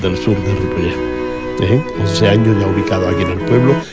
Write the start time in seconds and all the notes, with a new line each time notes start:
0.00 B2 F#3 D#4 B4
1.90 E3 G#3 E4
2.40 D#3
2.87 C#3 C#5
3.37 E3 D#4 B4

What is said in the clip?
del Sur de Ripollet. ¿Eh? 11 años ya ubicado aquí en el pueblo